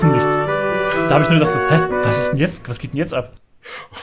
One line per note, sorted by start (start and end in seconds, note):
0.00 0.46 D3
0.00 0.47 F#4
0.00 0.47 A4
0.00 0.95 D5
0.46 0.69 G3
0.46 1.41 G4
0.46 1.40 B4
0.70 0.93 F#3
0.93 1.40 E3
0.93 1.41 E5
1.41 1.88 A#3
1.41 2.37 F#4
1.41 1.89 C#5
1.41 1.88 F#5
1.88 2.36 B3
1.88 2.37 B4
1.88 2.35 D5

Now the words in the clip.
dem Nichts. Da habe ich nur gedacht so, hä, was ist denn jetzt, was geht denn jetzt ab?